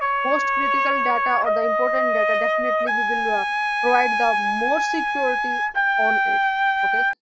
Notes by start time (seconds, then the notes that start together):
0.00 C#5
1.44 D#5
2.86 G#5
5.74 G5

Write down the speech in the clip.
most critical data or the important data definitely we will uh, provide the more security on it okay?